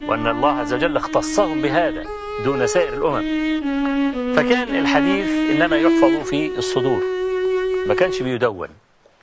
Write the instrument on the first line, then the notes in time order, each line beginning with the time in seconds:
viola
0.00 D4
1.03 D#4
2.04 G#4
3.12 D#4
3.62 C#4
4.13 B3
4.68 C#4
5.18 D#4
5.68 E4
6.21 F#4